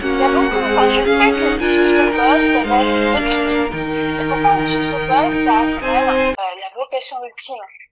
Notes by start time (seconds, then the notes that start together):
0.00 A#3 C#4 F#4 F#5
0.49 G#3 C4 G#4
1.05 C#4 F5
1.31 D#4 F#5
1.59 D4 F4 A#4 G#5
2.11 D#4 G5
2.63 G#3 C5 F5
3.15 A#3 D4 A#4
3.70 D#3 D#4 G5
5.32 D#4
5.81 C4 C5 G#5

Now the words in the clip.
Il y a beaucoup, enfin, je sais que les fiches de poste peuvent être décriées. Mais pourtant, une fiche de poste, ça a quand même euh, la vocation ultime,